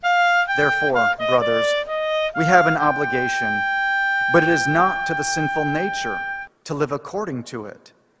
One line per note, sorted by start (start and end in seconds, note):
0.02 0.46 F5
0.46 0.92 G5
0.93 1.16 F5
1.18 1.39 D#5
1.39 1.85 D5
1.85 2.32 D#5
2.33 2.78 F5
2.78 6.47 G5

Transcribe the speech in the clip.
Therefore, brothers, we have an obligation, but it is not to the sinful nature to live according to it.